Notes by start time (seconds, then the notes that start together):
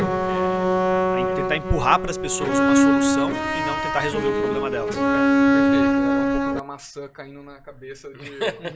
0.00 F#3
2.47 C#4
3.31 D#4
4.12 G#3
4.94 C#4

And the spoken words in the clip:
é, a, tentar empurrar para as pessoas uma solução e não tentar resolver o problema delas. É, perfeito. É um pouco da maçã caindo na cabeça de.